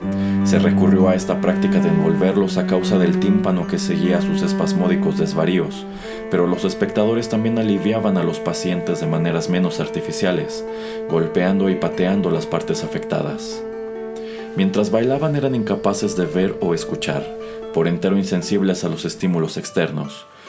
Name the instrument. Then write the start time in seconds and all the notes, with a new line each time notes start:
cello
0.02 G2
1.17 G3
2.40 F#3
3.57 G3
6.02 A3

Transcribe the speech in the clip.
Se recurrió a esta práctica de envolverlos a causa del tímpano que seguía sus espasmódicos desvaríos, pero los espectadores también aliviaban a los pacientes de maneras menos artificiales, golpeando y pateando las partes afectadas. Mientras bailaban eran incapaces de ver o escuchar, por entero insensibles a los estímulos externos,